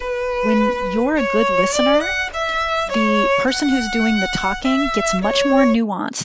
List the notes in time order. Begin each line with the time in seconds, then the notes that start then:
0.00 B4
1.17 C#5
1.73 D5
2.00 F#5
2.33 E5
2.89 C#5
3.47 F#5
4.63 E5
5.22 C#5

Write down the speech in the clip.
when you're a good listener, the person who's doing the talking gets much more nuanced.